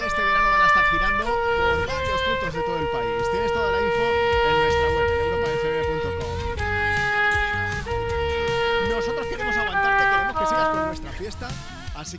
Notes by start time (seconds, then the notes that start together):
0.00 D5
1.25 A#4
1.88 C5
2.53 A#4
6.57 G#4
7.86 A#4
9.38 G#4
9.72 G4
10.33 D#4